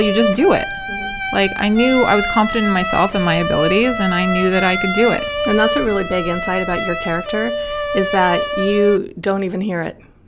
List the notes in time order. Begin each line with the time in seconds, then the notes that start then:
0.00 D5
0.37 G5
1.75 F5
2.42 E5
3.12 D5
3.82 E5
4.51 F5
5.18 D5
5.87 E5
7.25 D5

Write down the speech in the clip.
You just do it. Mm-hmm. Like I knew I was confident in myself and my abilities, and I knew that I could do it. And that's a really big insight about your character, is that you don't even hear it